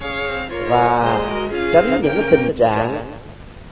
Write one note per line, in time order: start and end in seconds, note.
0.00 0.25 C#4
0.00 0.50 G#4
0.00 0.47 C#5
0.00 0.49 F5
0.25 0.50 C4
0.48 1.01 A#3
0.48 0.98 F4
0.48 1.00 A#4
0.48 1.00 C#5
1.00 1.51 G#3
1.00 1.26 G#4
1.00 1.26 C5
1.00 1.52 D#5
1.27 1.50 F#4
1.27 1.49 A#4
1.49 1.76 C#4
1.49 1.75 F4
1.49 1.99 G#4
1.49 2.02 F5
1.77 2.00 C4
1.77 2.02 D#4
2.00 2.49 A#3
2.00 2.49 C#4
2.00 2.49 A#4
2.00 2.49 G5